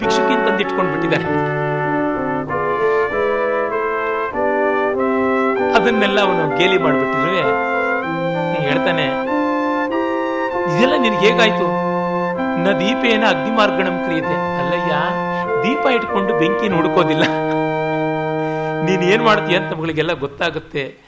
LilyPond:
<<
  \new Staff \with { instrumentName = "trumpet" } { \time 4/4 \tempo 4 = 97 fis'4 a'2. | d''2 c''4 d''4 | e''4 g''4. f''8 e''4 | f''4 g''2 a''4 |
ais''4 a''2. | g''2. a''4~ | a''4 f''4 d''4 g''4~ | g''1 | }
  \new Staff \with { instrumentName = "horn" } { \time 4/4 cis'4 fis'2. | gis'8 a'8 b'4 a'4 g'4~ | g'1 | a'8 b'8 c''2.~ |
c''1~ | c''1~ | c''2 ais'2~ | ais'1 | }
  \new Staff \with { instrumentName = "trombone" } { \time 4/4 a4 cis'4 d'2 | f'4 e'2 d'4 | c'4 d'8 c'8 d'4 c'4~ | c'4. d'8 e'4 f'4 |
g'4 f'2. | e'2. f'4~ | f'2. dis'4~ | dis'1 | }
  \new Staff \with { instrumentName = "tuba" } { \time 4/4 fis4. e8 d4 d'8 c'8 | b8 a8 gis4 a4 b4 | c'4 b2 c'4 | a4 e4 c'4 d'4 |
e'4 f'4 f2 | c'2. f4~ | f4 a4 ais4 dis4~ | dis1 | }
>>